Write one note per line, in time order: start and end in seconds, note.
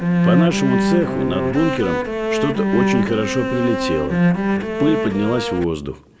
0.00 0.50 F3
0.50 1.01 G3
1.04 1.54 C3
1.54 1.79 C4
1.80 2.05 B3
2.05 2.55 A3
2.55 3.06 G3
3.08 4.09 C4
4.09 4.35 F3
4.35 4.60 G3
4.62 5.10 A3
5.10 5.62 A#3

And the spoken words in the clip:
По нашему цеху над бункером что-то очень хорошо прилетело. Пыль поднялась в воздух–